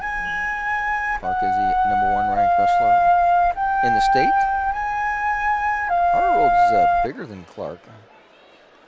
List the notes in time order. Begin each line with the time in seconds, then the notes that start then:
0.00 G#5
1.21 F#5
2.35 F5
3.54 G5
4.72 G#5
5.89 F5